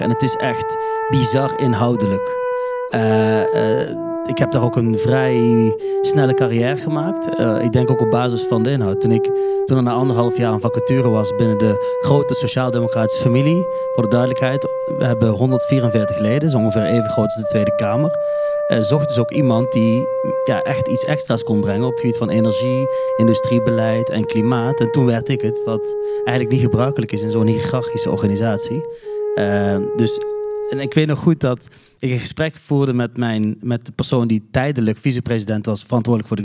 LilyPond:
\new Staff \with { instrumentName = "horn" } { \time 4/4 \tempo 4 = 62 a'2 b'4 a'4 | e'4 a'4 g'8. fis'16 e'4 | a'8 fis'8 g'4 fis'4 b'4~ | b'4 c''2. |
d''4 e''4 d''2 | c''2 ais'4 c''4~ | c''4 ais'4 gis'2 | ais'2 gis'2 | }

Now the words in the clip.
En het is echt bizar inhoudelijk. Uh, uh, ik heb daar ook een vrij snelle carrière gemaakt. Ik denk ook op basis van de inhoud. Toen ik toen er na anderhalf jaar een vacature was binnen de grote sociaal-democratische familie, voor de duidelijkheid, we hebben 144 leden, zo ongeveer even groot als de Tweede Kamer uh, zocht dus ook iemand die ja, echt iets extra's kon brengen op het gebied van energie, industriebeleid en klimaat. En toen werd ik het, wat eigenlijk niet gebruikelijk is in zo'n hiërarchische organisatie. Uh, dus en ik weet nog goed dat ik een gesprek voerde met, mijn, met de persoon die tijdelijk vicepresident was, verantwoordelijk voor